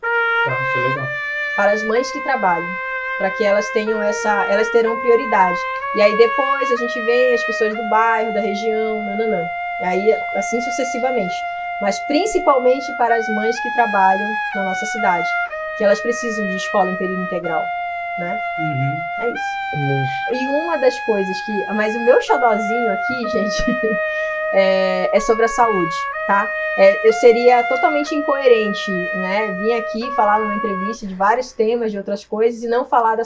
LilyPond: \new Staff \with { instrumentName = "trumpet" } { \time 4/4 \tempo 4 = 62 ais'8 c''8 d''4 c''2 | ais'4 c''4 cis''4 dis''4 | f''1~ | f''4. fis''8 gis''4 fis''8 f''8 |
dis''2 f''2 | g''4 gis''2 f''4 | dis''2 cis''4 dis''4 | f''4 dis''2 cis''4 | }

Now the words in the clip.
Tá, isso é legal. para as mães que trabalham, para que elas tenham essa, elas terão prioridade. E aí depois a gente vê as pessoas do bairro, da região, nananã. E aí assim sucessivamente. Mas principalmente para as mães que trabalham na nossa cidade, que elas precisam de escola em período integral, né? Uhum. É isso. Muito. E uma das coisas que. Mas o meu xodozinho aqui, gente, é, é sobre a saúde, tá? É, eu seria totalmente incoerente, né? Vir aqui falar numa entrevista de vários temas, de outras coisas, e não falar da